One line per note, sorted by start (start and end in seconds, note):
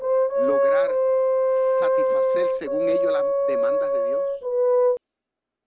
0.00 0.29 C5
0.29 0.86 C#5
0.86 2.63 C5
2.64 4.41 C#5
4.41 4.97 B4